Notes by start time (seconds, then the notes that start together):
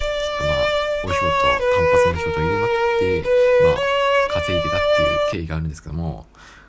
0.00 D5
1.07 C#5
1.59 B4
2.14 A#4
3.23 B4
3.75 C#5
4.29 D5